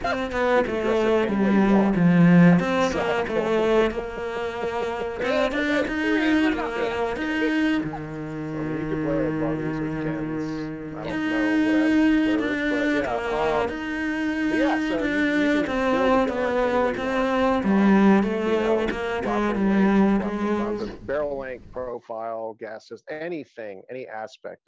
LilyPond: \new Staff \with { instrumentName = "cello" } { \time 4/4 \tempo 4 = 92 c'8 b8 a4 g4 f4 | c'8 ais8 a4 ais2 | c'8 d'8 dis'4 ais4 dis'4 | dis1~ |
dis4 dis'2 d'4 | ais4 dis'2 d'4 | c'4 b4 c'4 g4 | a4 ais8 gis8 g4 gis4 | }